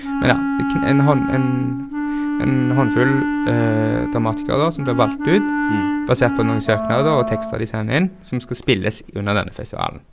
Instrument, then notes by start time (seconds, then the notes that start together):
clarinet
0.00 C#4
1.89 D4
4.74 C#4
5.16 D4
6.15 C#4
6.63 A3